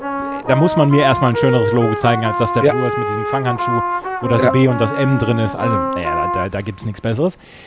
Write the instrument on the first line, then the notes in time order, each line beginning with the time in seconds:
trombone
0.00 C#4
0.46 D#4
0.90 F4
1.33 A#4
1.80 G#4
2.02 F#4
2.23 F4
2.69 G#4
3.44 F#4
3.58 F4
4.04 F#4
4.21 C4
4.68 C#4
5.59 C4
6.03 F4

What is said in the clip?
da muss man mir erstmal ein schöneres Logo zeigen, als das der ja. Brewers mit diesem Fanghandschuh, wo das ja. B und das M drin ist. Also, naja, da, da, da gibt es nichts Besseres.